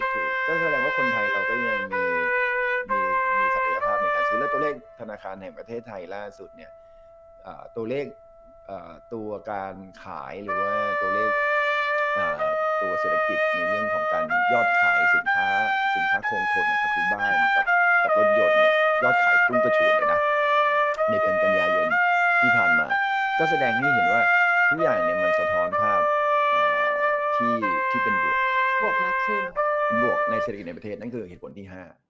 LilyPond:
\new Staff \with { instrumentName = "trumpet" } { \time 4/4 \tempo 4 = 63 c''2 b'4 c''4 | d''4 e''2.~ | e''2. d''4~ | d''4 dis''2 f''4 |
g''4 gis''4 g''8 f''8 dis''4 | f''8 dis''8 d''4 dis''4 f''4 | g''4 f''4 dis''4 d''4~ | d''4 c''2 d''4 | }